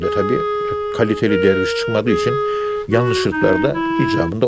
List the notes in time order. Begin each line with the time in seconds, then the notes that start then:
0.01 G#4
1.26 A#4
2.03 G#4
2.88 F#4
3.28 D#4
3.71 E4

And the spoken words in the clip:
de tabii kaliteli derviş çıkmadığı için yanlışlıklar da icabında